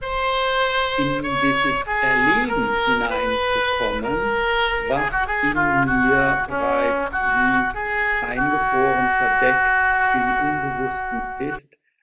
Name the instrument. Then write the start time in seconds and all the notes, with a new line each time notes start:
oboe
0.01 C5
1.23 C#5
1.86 G#4
2.48 A#4
3.09 B4
4.03 A#4
4.95 G#4
5.11 F#4
5.27 G#4
5.54 F4
5.86 F#4
6.48 C#4
7.12 F#4
7.74 G#4
8.35 F#4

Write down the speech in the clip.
in dieses Erleben hineinzukommen, was in mir bereits wie eingefroren, verdeckt im Unbewussten ist.